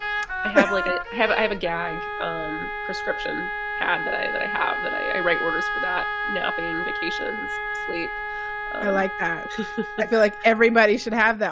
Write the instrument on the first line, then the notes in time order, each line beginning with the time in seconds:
oboe
0.00 G#4
0.28 F#4
0.53 F4
1.04 A#4
1.63 G#4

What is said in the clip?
I have like a, I have I have a gag um, prescription pad that I that I have that I, I write orders for that napping, vacations, sleep. Um, I like that. I feel like everybody should have that.